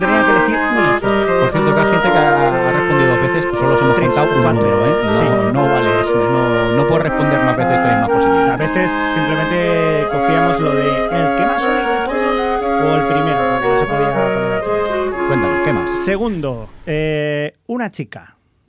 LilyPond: <<
  \new Staff \with { instrumentName = "flute" } { \time 4/4 \tempo 4 = 119 c''4. d''8 dis''4 d''8 dis''8 | f''4 c''2 d''4 | c''4 d''4 dis''4 f''8 dis''8 | d''2 dis''4 f''4 |
g''4 gis''2 dis''4 | f''4 dis''4 f''4 fis''4 | gis''8 fis''8 f''2 fis''8 f''8 | dis''2 cis''2 | }
  \new Staff \with { instrumentName = "oboe" } { \time 4/4 g'4 gis'4 ais'8 c''8 ais'4~ | ais'4 a'2 ais'4 | c''4 ais'2 c''4 | ais'2 g'4 gis'4 |
ais'4 c''2. | cis''4 dis''4 cis''2 | dis''4 cis''2.~ | cis''4 c''4 gis'2 | }
  \new Staff \with { instrumentName = "clarinet" } { \time 4/4 dis'4. f'8 g'4 fis'8 g'8 | f'1~ | f'2 g'4 f'4~ | f'2 dis'4 c'4 |
cis'4 dis'2 gis'4~ | gis'2. ais'4 | gis'2. fis'8 gis'8 | ais'4 gis'8 fis'8 f'2 | }
  \new Staff \with { instrumentName = "bassoon" } { \time 4/4 c'8 ais8 gis4 g8 f8 g4 | d8 dis8 f2 ais4 | a4 ais4 a8 g8 a4 | ais2 c'4 f4 |
ais4 gis2. | cis'4 c'4 cis'4 c'8 ais8 | c'4 cis'4. c'8 ais8 gis8 | fis4 gis4 cis2 | }
>>